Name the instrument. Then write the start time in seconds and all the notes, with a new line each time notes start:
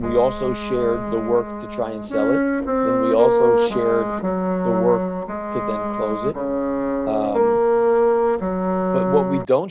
bassoon
0.02 G#3
2.09 C#4
2.66 C4
3.16 A#3
3.68 G#3
4.21 F#3
5.27 G#3
6.33 C#3
7.33 A#3
8.40 F#3